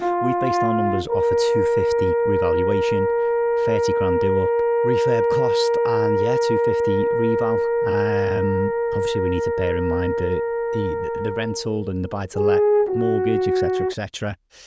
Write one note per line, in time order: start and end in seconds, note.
0.00 1.06 F4
1.08 12.33 A#4
12.34 12.87 G#4
12.87 13.94 F#4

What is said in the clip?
We've based our numbers off a 250 revaluation, 30 grand do up, refurb cost, and yeah, 250 reval. Um, obviously, we need to bear in mind the the, the rental and the buy to let mortgage, etc., etc.